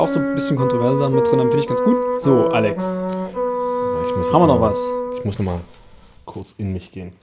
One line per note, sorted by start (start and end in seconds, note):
0.00 0.55 C#4
0.56 1.11 B3
1.11 1.65 A#3
1.65 2.20 B3
2.22 2.75 E3
2.75 3.30 F#3
3.33 5.26 B3